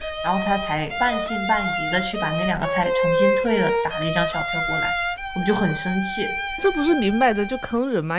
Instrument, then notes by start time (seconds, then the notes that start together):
violin
0.00 D#5
0.90 F5
1.08 D#5
1.28 F5
2.13 D#5
2.62 C#5
2.82 C5
3.45 A#4
3.90 D#5
4.32 F5
5.16 G5